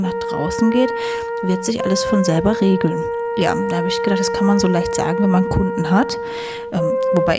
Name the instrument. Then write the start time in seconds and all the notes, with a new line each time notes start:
horn
0.02 A#4
1.76 C5
2.34 A#4
6.75 C5